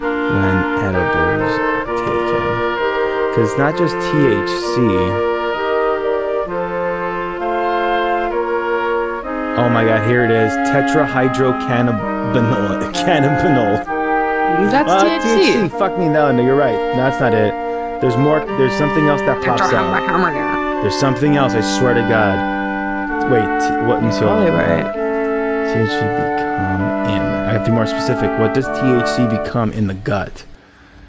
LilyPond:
<<
  \new Staff \with { instrumentName = "flute" } { \time 4/4 \tempo 4 = 65 ais'4. c''8 d''4 c''4~ | c''4 d''4 dis''8 d''8 c''4 | f''4 cis''4 dis''4 f''4 | dis''2 f''4 g''4 |
gis''4 f''2. | ais''4 a''2 g''4~ | g''4 fis''4 e''2 | fis''4 e''2 d''4 | }
  \new Staff \with { instrumentName = "oboe" } { \time 4/4 f'4 g'8 a'8 ais'2 | a'4 ais'2 a'4 | c''4 ais'4 gis'2~ | gis'4 ais'4 gis'4 g'4 |
c''4 ais'2~ ais'8 c''8 | d''4 dis''4 d''8 c''8 b'4~ | b'4 fis'4 b'4 a'4~ | a'4 b'4 a'8 g'8 fis'4 | }
  \new Staff \with { instrumentName = "clarinet" } { \time 4/4 d'4 dis'4 f'4 g'4 | f'2 g'4 f'4~ | f'2 dis'4 cis'4 | c'4 dis'4 d'4 dis'4~ |
dis'4 d'2. | g'2 fis'4 d'4~ | d'2. cis'4 | d'2 cis'4 a4 | }
  \new Staff \with { instrumentName = "bassoon" } { \time 4/4 ais4 dis4 ais,4 dis4 | f4 ais4 dis4 f4 | a4 ais4 c'4 cis'4 | gis4 g4 f4 dis4 |
gis4 ais2~ ais8 a8 | g4 c'4 d'4 g4~ | g4 a4 g4 a4 | d4 g4 a4 d4 | }
>>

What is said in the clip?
when edibles are taken? Because it's not just THC. Oh my God! Here it is: tetrahydrocannabinol. Cannabinol. That's Uh, THC. Fuck me, no, no, you're right. No, that's not it. There's more. There's something else that pops out. Probably There's something else. I swear to God. Wait. T- what? Let me see. hold on. right. THC become in? I have to be more specific. What does THC become in the gut?